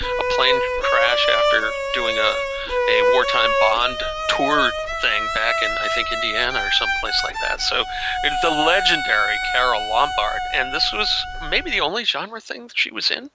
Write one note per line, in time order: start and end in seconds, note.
0.01 0.81 B4
0.81 1.08 C#5
1.08 1.59 D5
1.59 2.67 C#5
2.69 3.22 B4
3.22 3.76 C#5
3.81 4.86 D#5
4.86 6.48 E5
6.50 7.04 G5
7.05 7.32 F#5
7.34 7.58 A5
7.58 11.89 F#5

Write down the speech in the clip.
a plane crash after doing a, a wartime Bond tour thing back in, I think, Indiana or someplace like that. So the legendary Carole Lombard. And this was maybe the only genre thing that she was in.